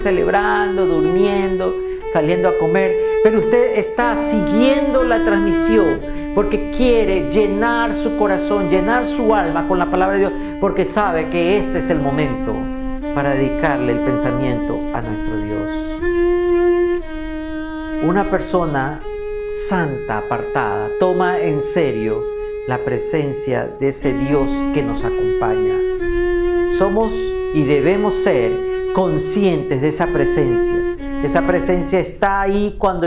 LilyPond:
\new Staff \with { instrumentName = "viola" } { \time 4/4 \tempo 4 = 60 fis'2 a'2 | d'4 e'4 d'2~ | d'2. c'4~ | c'4 d'2 dis'4 |
f'4 dis'2 gis'4~ | gis'1 | cis'4 fis'4 f'4 fis'4~ | fis'2 f'4 cis'4 | }